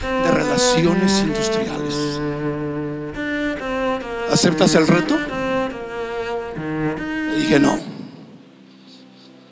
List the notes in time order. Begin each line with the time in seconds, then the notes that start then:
0.02 C4
0.40 B3
0.85 G3
1.27 A3
1.66 D3
3.14 D4
3.59 C4
4.01 A#3
4.45 D#3
4.87 D#4
5.09 D4
5.29 C4
5.71 A#3
6.56 D#3
6.97 D#4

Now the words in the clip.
de relaciones industriales. ¿Aceptas el reto? Le dije, no.